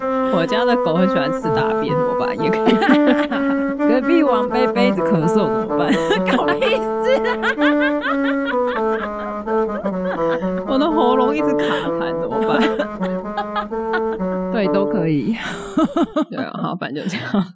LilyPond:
\new Staff \with { instrumentName = "bassoon" } { \time 4/4 \tempo 4 = 127 c'4 b4 c'4 a4 | b4 a4 d'4 cis'4 | d'8 cis'8 b8 a8 g8 e8 a4 | d8 e8 fis8 d8 a2 |
d'4 cis'4 b8 a8 gis4 | a8 gis16 g16 fis8 e8 fis8 gis8 a4 | d4 e4 a4 gis8 fis8 | gis4 a4 fis4 d4 | }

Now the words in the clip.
我家的狗很喜欢吃大便，怎么办？也可以。隔壁王杯杯子咳嗽怎么办？搞屁事啊！我的喉咙一直卡痰，怎么办？对，都可以。对啊，好，反正就这样。